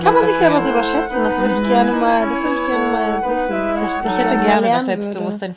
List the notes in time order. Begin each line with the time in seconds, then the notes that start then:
0.00 E3 E4 B4 G#5
0.54 A3 C5 F#5
1.08 B3 D#4 B4
1.61 E4 G#5
1.91 D#4
2.16 C#4 C#5
2.41 B3
2.70 A3 F#5
3.21 B3 D#4 B4
3.47 G#3 E4 E5
3.75 C#5 F#5
4.03 F#3 D#4 A4